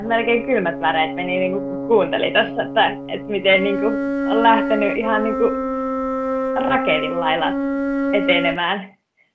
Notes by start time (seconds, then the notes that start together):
0.00 C#3
3.51 C#4
5.01 C4
7.37 C#4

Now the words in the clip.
Melkein kylmät väreet meni, niin kuin kuunteli tuossa, että, että miten niin kuin, on lähtenyt ihan niin kuin raketin lailla etenemään